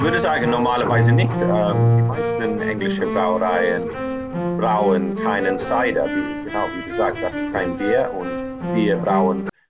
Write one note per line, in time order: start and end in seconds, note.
0.00 0.42 A#3
0.42 0.85 D#3
0.88 1.31 A#2
1.32 1.70 F3
1.70 2.13 A#2
2.14 2.57 A#3
2.58 2.78 A3
2.78 3.00 G3
3.04 3.44 A3
3.44 3.87 A#3
3.93 4.33 C4
4.33 4.75 F3
4.75 5.15 G3
5.15 5.37 A3
5.38 5.59 B3
5.63 6.04 C4
6.04 6.47 D4
6.48 6.89 E4
6.89 7.11 F4
7.15 7.31 E4
7.31 7.53 D4
7.57 7.77 C4
7.77 8.20 B3
8.20 8.61 C4
8.61 9.04 F3
9.05 9.48 G3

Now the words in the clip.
würde sagen, normalerweise nicht. Ähm, die meisten englische Brauereien brauen keinen Cider. Wie, genau, wie du sagst, das ist kein Bier und Bier brauen,